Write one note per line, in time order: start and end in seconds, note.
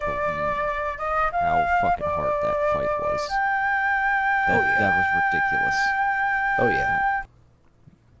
0.00 0.97 D5
0.97 1.30 D#5
1.32 1.98 F5
1.99 3.28 D5
3.28 7.23 G5